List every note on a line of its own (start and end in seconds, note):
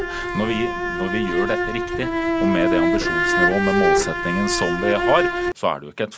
0.00 2.00 F4
2.00 3.00 E4
3.03 3.50 F4
3.50 4.00 G4
4.02 5.52 F4